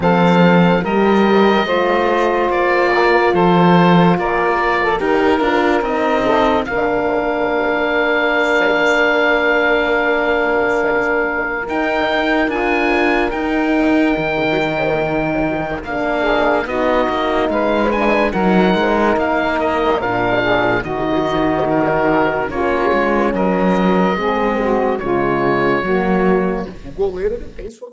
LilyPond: <<
  \new Staff \with { instrumentName = "oboe" } { \time 4/4 \tempo 4 = 72 f''4 dis''2 d''4 | c''4 d''4 ais'4 dis''4 | f''1~ | f''2 g''4 gis''4 |
g''2. f''4 | dis''4 f''8 gis''8 fis''4 f''8 dis''8 | f''4 dis''4 ais'4 cis''4 | dis''2 cis''2 | }
  \new Staff \with { instrumentName = "saxophone" } { \time 4/4 a'4 ais'4 c''4. ais'8 | a'4 ais'8. a'16 ais'4. a'8 | ais'1~ | ais'1~ |
ais'2.~ ais'8 gis'8 | fis'4 b'4 ais'2~ | ais'8 gis'8 fis'2 f'4 | ais'4 gis'8 fis'8 f'4 fis'4 | }
  \new Staff \with { instrumentName = "horn" } { \time 4/4 c'4 g'4 f'2~ | f'2 g'8 f'8 dis'4 | d'1~ | d'2 dis'4 f'4 |
dis'2. d'4 | dis'4. d'8 dis'2 | d'4 dis'2 cis'4~ | cis'4 c'4 gis4 ais4 | }
  \new Staff \with { instrumentName = "cello" } { \time 4/4 f4 g4 a4 ais4 | f4 ais4 dis'8 d'8 c'4 | ais1~ | ais2 dis'4 d'4 |
dis'4 dis2 ais4 | b8 ais8 gis4 fis8 gis8 ais4 | ais,4 dis2 ais8 gis8 | fis4 gis4 cis4 fis4 | }
>>